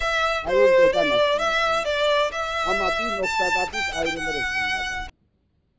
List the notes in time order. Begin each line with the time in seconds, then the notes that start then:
0.00 E5
0.48 C5
0.92 D5
1.38 E5
1.85 D5
2.31 E5
3.22 A5
3.73 G5
3.92 F#5
4.05 G5
4.16 F#5